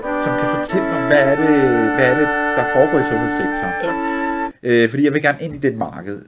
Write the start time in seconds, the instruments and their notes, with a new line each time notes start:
0.00 bassoon B3, clarinet D4, oboe G4, flute D5
0.67 bassoon C#4, clarinet E4, oboe A4, flute E5
1.33 clarinet D4, bassoon D4, flute F#5
3.50 flute G5
3.82 bassoon C#4, clarinet E4, flute A5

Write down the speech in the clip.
som kan fortælle mig, hvad er det, hvad er det der foregår i sundhedssektoren. Ja. Øh, fordi jeg vil gerne ind i den marked.